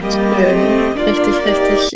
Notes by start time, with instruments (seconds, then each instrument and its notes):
0.00 cello G3, viola A#3, violin G4 D#5
0.48 cello A3, viola C4
0.92 cello A#3, viola D4, violin F4 D5
1.43 viola D#4, violin G4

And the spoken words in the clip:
Schön, richtig, richtig.